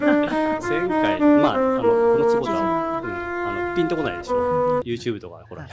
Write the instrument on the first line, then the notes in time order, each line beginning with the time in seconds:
bassoon
0.00 D4
0.30 D#4
0.61 F4
0.88 D#4
1.18 D4
1.53 C4
1.81 A#3
2.44 E4
3.02 F4
4.26 B3